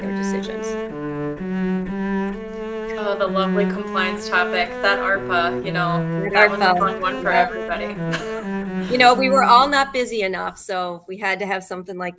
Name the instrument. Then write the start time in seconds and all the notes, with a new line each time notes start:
cello
0.00 G3
0.44 A3
0.90 D3
1.39 F#3
1.88 G3
2.33 A3
3.27 F#3
3.75 G#3
4.19 A3
4.66 B3
5.15 B2
5.62 E3
6.29 G#3
6.78 A3
7.02 C4
7.27 B3
7.48 A3
7.74 G#3
7.96 E3
8.19 A3
8.42 G3
8.65 F#3
8.90 D3
9.12 G3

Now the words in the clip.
their decisions. Oh, the lovely compliance topic. That ARPA, you know, that, that was a fun one for yeah. everybody. you know, we were all not busy enough, so we had to have something like